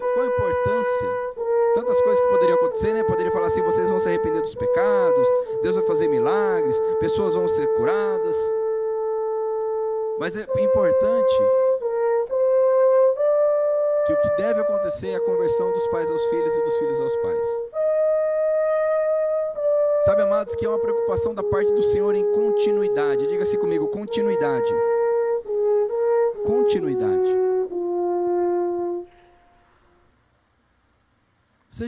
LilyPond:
\new Staff \with { instrumentName = "horn" } { \time 4/4 \tempo 4 = 66 b'4. ais'8 b'4 a'4~ | a'4 b'4 a'2~ | a'2.~ a'8 c''8~ | c''4 ais'8 c''4 d''4.~ |
d''8 ais'2. dis''8~ | dis''4. d''4 ais'4 gis'8~ | gis'2~ gis'8 ais'4. | gis'8 ais'8 gis'8 fis'4 f'4. | }